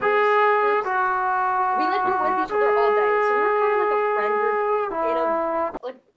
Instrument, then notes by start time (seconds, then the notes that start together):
trombone
0.01 G#4
0.84 F#4
2.49 G#4
4.90 E4